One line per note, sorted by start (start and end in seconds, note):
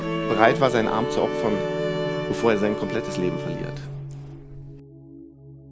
0.00 0.60 A3
0.00 0.58 E4
0.00 3.75 A4
0.00 0.58 C#5
0.58 3.79 D3
0.58 3.75 F#4
0.58 3.78 D5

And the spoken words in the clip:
bereit war, seinen Arm zu opfern, bevor er sein komplettes Leben verliert.